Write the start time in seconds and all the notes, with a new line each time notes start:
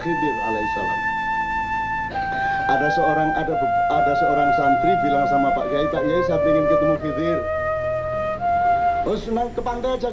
0.00 A5
2.12 G5
3.49 F5
5.59 D5
5.95 C5
6.28 D5
6.98 D#5
8.38 F5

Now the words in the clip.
Khidir alaihissalam. ada seorang ada ada seorang santri bilang sama Pak Kiai, Pak Kiai saya ingin ketemu Khidir. Oh, senang ke pantai aja